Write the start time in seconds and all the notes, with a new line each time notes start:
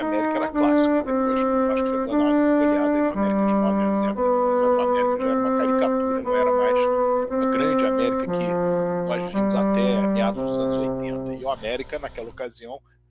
0.00 D#4
0.52 D4
1.04 C4
2.10 D4
3.14 G3
4.14 B3
5.17 C4
6.24 B3
7.28 C4
8.26 F3
9.32 G3
10.34 C3